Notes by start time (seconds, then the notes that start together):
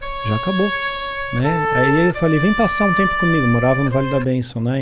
0.01 C#5
1.43 A4
2.14 D5
3.90 C5